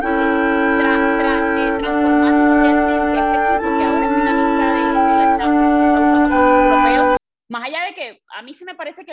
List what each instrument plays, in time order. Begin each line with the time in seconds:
0.00 bassoon C#4, clarinet E4, oboe A4, flute G5
1.79 clarinet D4, bassoon D4, flute F#5
3.15 flute G5
3.58 bassoon C#4, clarinet E4, flute A5
4.06 clarinet D4
4.26 clarinet E4
4.94 flute G5
5.37 bassoon D4, clarinet D4, flute F#5
6.29 bassoon B3, oboe B4, flute G5